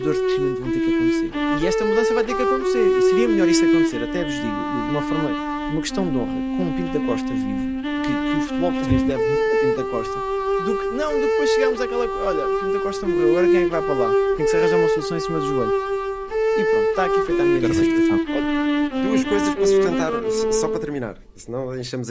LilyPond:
\new Staff \with { instrumentName = "viola" } { \time 4/4 \tempo 4 = 92 fis'4 e'4 d'8 a'4 g'8 | fis'4 e'4 d'2~ | d'4 c'2. | d'4 c'4 a'4 g'4~ |
g'4 a'4 g'2 | f'4 g'4 a'4 g'4~ | g'4 a'4 g'8 f'8 e'4 | d'4 c'8 d'8 g8 c'16 ais16 a4 | }